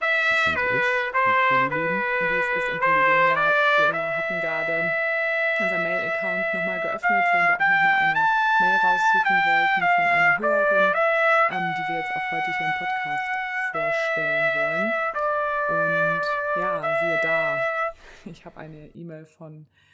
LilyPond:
\new Staff \with { instrumentName = "trumpet" } { \time 4/4 \tempo 4 = 107 e''4 b'4 c''4 b'4~ | b'4 c''4 d''4 e''4~ | e''1~ | e''8 f''4 g''4 a''4.~ |
a''8 g''4 f''4 d''4 e''8~ | e''8 fis''2.~ fis''8~ | fis''8 e''2~ e''8 d''4~ | d''2 e''2 | }